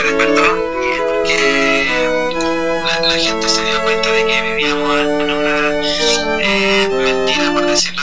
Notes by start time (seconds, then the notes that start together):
0.00 C#4 E4 A4 C#5
0.24 D4
0.49 E4 B4
0.73 F#4
0.96 G#4
1.37 C#4 E5
1.84 B3 D#4 B4 F#5
2.31 E4 G#5
2.77 E3
3.22 A3 C#5 E5
3.69 A4
4.59 D4 D5 F#5
5.97 A#3 D4 G5
6.19 A3
6.41 G3 G4 A#5
6.89 C4 D#5 A5
7.34 D4 F4 D5